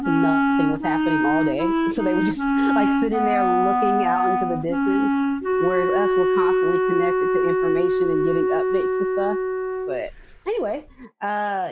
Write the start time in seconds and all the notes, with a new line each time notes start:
0.00 C#4
0.79 D#4
1.55 E4
1.94 D#4
2.35 C#4
3.09 B3
4.67 C#4
5.41 F#4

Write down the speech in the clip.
nothing was happening all day. So they were just like sitting there looking out into the distance. Whereas us, we're constantly connected to information and getting updates to stuff. But anyway, uh,